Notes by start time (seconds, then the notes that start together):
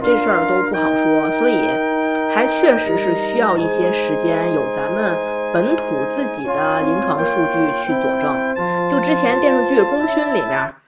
0.00 D4 F4 A#4 F5
0.71 D#4 G5
2.85 G3 A#5
3.57 G#3 C5 G#5
6.43 C#4 F4 C#5
6.79 C4
7.16 A#3 G5
7.87 C4 E4 C5
8.55 F3 F4 A5
9.31 F4
9.98 C#4 E4 E5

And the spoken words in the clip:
这事儿都不好说。所以，还确实是需要一些时间，有咱们本土自己的临床数据去佐证。就之前电视剧《功勋》里面，